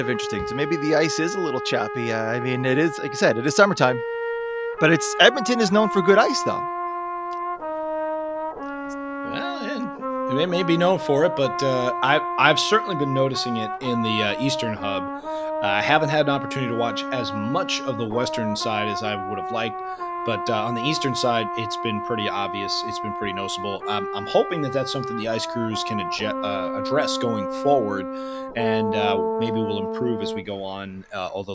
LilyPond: \new Staff \with { instrumentName = "trombone" } { \time 4/4 \tempo 4 = 63 gis'1 | ais'4 gis'8 fis'8 f'2 | dis'4 cis'4. c'8 cis'8 dis'8 | f'2 fis'8 f'8 dis'8 cis'8 |
dis'4 cis'2 dis'8 f'8 | fis'4 f'2.~ | f'4 g'4. e'8 f'8 c'8~ | c'2 a2 | }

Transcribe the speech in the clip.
of interesting. So maybe the ice is a little choppy. Uh, I mean, it is like I said, it is summertime, but it's Edmonton is known for good ice, though. Well, and they may be known for it, but uh, I I've certainly been noticing it in the uh, Eastern Hub. Uh, I haven't had an opportunity to watch as much of the Western side as I would have liked, but uh, on the Eastern side, it's been pretty obvious. It's been pretty noticeable. I'm hoping that that's something the ice crews can adje- uh, address going forward, and uh, maybe will improve as we go on. although